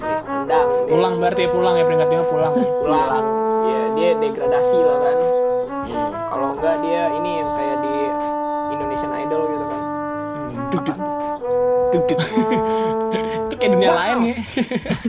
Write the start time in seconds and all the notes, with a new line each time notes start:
0.01 D#4
0.26 C#4
0.46 B3
0.88 A#3
1.31 B3
3.07 A3
4.37 B3
5.67 C#4
5.92 D4
6.11 E4
6.33 C#4
6.59 D4
10.53 C#4
10.96 D4
11.39 B3
12.28 A3
13.56 B3